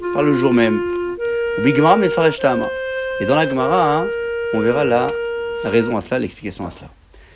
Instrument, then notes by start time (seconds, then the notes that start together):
clarinet
0.00 F4
1.17 A#4
2.37 C5
3.56 A#4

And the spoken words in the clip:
On le jour même. Et dans la Gemara, hein, on verra la, raison à cela, l'explication à cela.